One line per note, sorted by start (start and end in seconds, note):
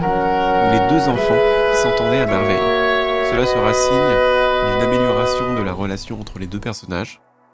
0.00 1.15 F#3
0.00 1.16 C#4
0.00 1.13 A#4
0.00 1.13 F#5
1.13 2.30 G#3
1.13 2.28 G#4
1.13 2.26 B4
1.13 3.41 E5
2.27 3.40 A#3
2.27 5.68 F#4
2.27 3.40 C#5
3.40 5.66 B3
3.40 5.68 B4
3.40 5.67 D#5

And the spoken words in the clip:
où les deux enfants s'entendaient à merveille. Cela sera signe d'une amélioration de la relation entre les deux personnages,